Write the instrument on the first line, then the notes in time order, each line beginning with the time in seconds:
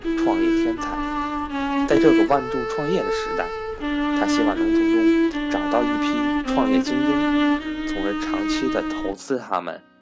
viola
0.04 E4
0.77 D4
1.50 C#4
1.91 E4
2.28 A4
3.80 D4
4.55 E4
5.32 D4
6.44 C4
6.86 D4
7.59 D#4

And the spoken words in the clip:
创业天才。在这个万众创业的时代，他希望能从中找到一批创业精英，从而长期的投资他们，